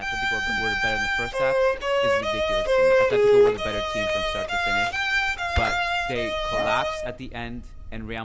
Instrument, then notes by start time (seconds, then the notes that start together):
violin
0.00 G5
1.32 C5
1.81 C#5
2.22 D#5
2.66 C5
3.10 G#4
3.57 D#5
4.48 F5
4.92 G5
5.37 F5
6.14 D#5